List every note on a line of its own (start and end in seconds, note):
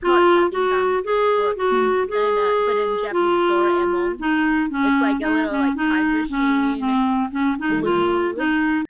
0.02 0.51 F4
0.51 1.03 F#4
1.04 1.55 G#4
1.55 2.08 F#4
2.08 3.11 G#4
3.11 4.15 F4
4.19 4.70 D#4
4.70 5.20 C#4
5.20 5.46 D#4
5.50 5.75 C#4
5.75 6.27 D#4
6.28 6.78 C#4
6.78 7.30 C4
7.31 7.57 C#4
7.58 7.82 D#4
7.82 8.35 F4
8.35 8.85 D#4